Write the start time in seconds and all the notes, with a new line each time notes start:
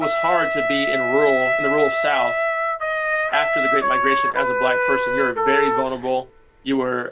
0.00 E5
2.79 D#5
3.32 E5
3.81 C#5
4.34 B4
5.36 A4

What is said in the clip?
was hard to be in rural in the rural South after the Great Migration as a black person. You're very vulnerable. You were